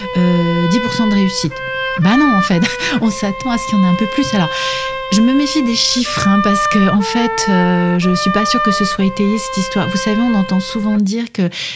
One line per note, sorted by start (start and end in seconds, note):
0.00 1.47 B4
1.50 2.00 C5
2.01 2.50 D5
2.50 3.00 B4
3.02 6.02 C5
6.04 6.98 D5
6.98 7.98 A4
8.00 8.99 D5
8.99 10.99 C5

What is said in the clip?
euh, euh, de réussite. Bah non, en fait, on s'attend à ce qu'il y en ait un peu plus. Alors, je me méfie des chiffres hein, parce que en fait, euh, je suis pas sûre que ce soit étayé cette histoire. Vous savez, on entend souvent dire que